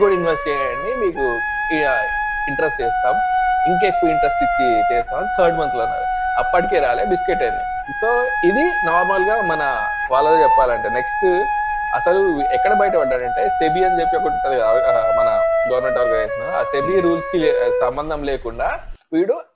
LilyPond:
\new Staff \with { instrumentName = "flute" } { \time 4/4 \tempo 4 = 107 cis''2 gis''2~ | gis''4 fis''2 f''4~ | f''4 fis''2.~ | fis''2 gis''2~ |
gis''2 a''4 gis''4~ | gis''2 fis''4 e''8 fis''8~ | fis''2 e''2 | dis''4 cis''2 b'4 | }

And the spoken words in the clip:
కూడా ఇన్వెస్ట్ చేయండి మీకు ఇంట్రెస్ట్ చేస్తాం. ఇంకెక్కువ ఇంట్రెస్ట్ ఇచ్చి చేస్తాం థర్డ్ మంత్లో అన్నారు. అప్పటికే రాలే బిస్కెట్ అయింది. సో ఇది నార్మల్గా మన వాళ్ళలో చెప్పాలంటే. నెక్స్ట్ అసలు ఎక్కడ బయటపడ్డాడంటే సెబీ అని చెప్పి ఒకటి ఉంటది మన గవర్నమెంట్ ఆర్గనైజేషన్ ఆ సెబీ. రూల్స్కి సంబంధం లేకుండా వీడు